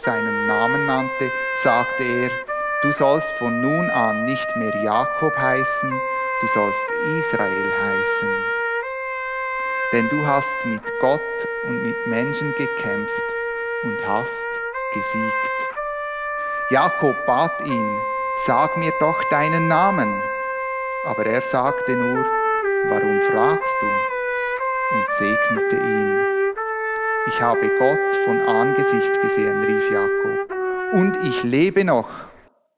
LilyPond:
\new Staff \with { instrumentName = "trumpet" } { \time 4/4 \tempo 4 = 61 ais'4 c''4. d''8 dis''4~ | dis''4 d''4 c''4 ais'4~ | ais'4 c''2 ais'4~ | ais'2. c''4 |
d''2 c''2~ | c''2 b'8 a'8 g'4 | c''8 b'8 c''8 d''8 g'4 a'4 | g'2. fis'4 | }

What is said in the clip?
seinen Namen nannte, sagte er, du sollst von nun an nicht mehr Jakob heißen, du sollst Israel heißen. Denn du hast mit Gott und mit Menschen gekämpft und hast gesiegt. Jakob bat ihn, sag mir doch deinen Namen. Aber er sagte nur, warum fragst du? Und segnete ihn. Ich habe Gott von Angesicht gesehen, rief Jakob, und ich lebe noch.